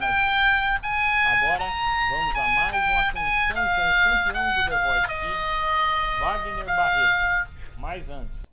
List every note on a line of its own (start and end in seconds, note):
0.00 0.78 G5
0.82 1.58 G#5
1.58 2.34 A#5
2.34 2.72 G#5
2.72 3.11 G5
3.15 3.54 G#5
3.55 4.33 F5
4.33 4.70 F#5
4.70 5.08 F5
5.08 6.64 D#5
6.67 7.45 F5